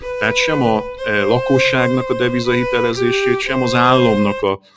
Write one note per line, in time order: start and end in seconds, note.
0.02 0.97 B4
0.97 2.44 C5
2.44 2.93 B4
2.95 3.44 G4
3.45 4.43 C5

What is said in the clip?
tehát sem a lakosságnak a devizahitelezését, sem az államnak a